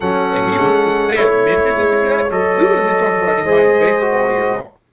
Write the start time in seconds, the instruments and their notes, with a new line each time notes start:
0.00 tuba F#3, trombone C#4, horn A4, trumpet F#5
0.57 tuba G#3
1.14 tuba A3, trombone E4, trumpet C#5, horn C#5
1.75 tuba G#3
2.30 tuba F#3, trombone A4, trumpet D#5
3.44 tuba G#3, trombone G#4, horn C5
4.01 trombone F#4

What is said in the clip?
If he mm-hmm. was to stay at Memphis and do that, we would have been talking about Emoni Bates all year long,